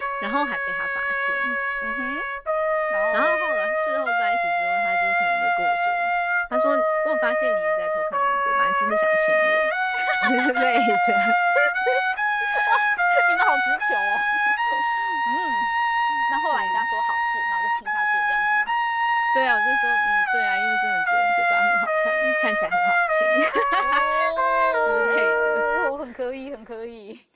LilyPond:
\new Staff \with { instrumentName = "trumpet" } { \time 4/4 \tempo 4 = 74 cis''2. dis''4~ | dis''4 f''2. | dis''2 cis''4 dis''4 | fis''4 f''4. fis''8 gis''4 |
f''8 fis''8 gis''4 ais''2~ | ais''2 gis''4 ais''4 | gis''4 fis''4 f''4 dis''4 | f''8 dis''8 cis''4 c''8 ais'4. | }